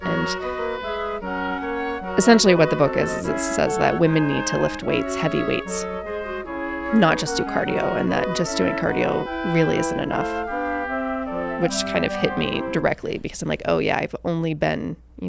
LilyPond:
<<
  \new Staff \with { instrumentName = "flute" } { \time 4/4 \tempo 4 = 149 cis''4 dis''4 e''4 fis''4~ | fis''4. e''8 dis''4~ dis''16 cis''16 dis''8 | e''4 fis''4 gis''2 | e''2 dis''2 |
cis''2 fis''2 | dis''4 e''4 fis''4 g''4~ | g''4 f''2 e''4 | d''8 e''16 f''16 e''4 d''8 c''4. | }
  \new Staff \with { instrumentName = "oboe" } { \time 4/4 ais'4 b'2 ais'4 | cis''4 ais'4 b'4 a'4 | gis'4 cis''4 c''2 | cis''2. c''4 |
gis'2 fis'8 gis'8 ais'4 | b'4 a'4 b'2~ | b'4 c''4 g'2 | a'4 g'2. | }
  \new Staff \with { instrumentName = "clarinet" } { \time 4/4 fis'2 gis'4 cis'4~ | cis'4 fis'2. | e'4 a'4 dis'2 | e'8 fis'8 gis'4 a'4 gis'8 fis'8 |
e'4. dis'8 cis'4 fis'4~ | fis'4 e'4 fis'4 e'4~ | e'2 d'4 c'4~ | c'2 b4 e'4 | }
  \new Staff \with { instrumentName = "bassoon" } { \time 4/4 fis4 b8 ais8 gis4 fis4 | ais4 fis4 b4 c'4 | cis'4 a4 gis2 | cis'2 fis4 gis4 |
cis4 cis'8 b8 ais8 gis8 fis4 | b4 cis'4 dis'4 e'4 | e4 a4 b4 c'4 | f4 g2 c4 | }
>>